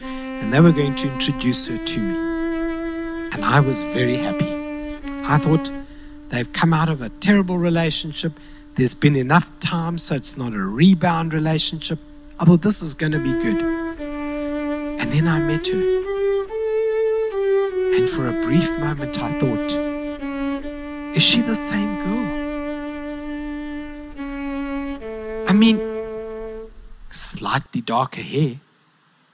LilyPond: \new Staff \with { instrumentName = "viola" } { \time 4/4 \tempo 4 = 72 c'2 e'2 | d'2 cis'4 d'4~ | d'1~ | d'2.~ d'8. e'16~ |
e'8. d'4. e'8 fis'8 g'8 a'16~ | a'8. g'8 fis'8 e'4 d'4~ d'16~ | d'16 cis'8 d'2.~ d'16~ | d'4 cis'4 a2 | }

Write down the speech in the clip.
and they were going to introduce her to me. And I was very happy. I thought they've come out of a terrible relationship. There's been enough time so it's not a rebound relationship. I thought this is going to be good. And then I met her. And for a brief moment, I thought, is she the same girl? I mean, slightly darker hair,